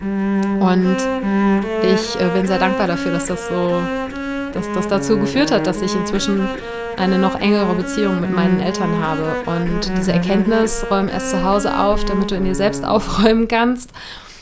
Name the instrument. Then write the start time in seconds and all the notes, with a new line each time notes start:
cello
0.00 G3
0.83 C4
1.22 G3
1.63 A3
2.04 A#3
2.45 C4
2.86 C#4
3.28 A#3
3.69 C4
4.11 C#4
4.57 G#3
4.92 C#3
5.35 D#3
5.73 G#3
6.18 C#4
6.37 C4
6.58 A#3
6.98 C4
7.40 G#3
7.81 C#4
8.22 F#3
8.63 G#3
9.05 C#4
9.24 B3
9.45 A#3
9.68 G#3
9.86 F#3
10.07 F3
10.25 F#3
10.45 G#3
10.66 A#3
11.10 C4
11.54 C#4
11.91 G#3
12.36 C#3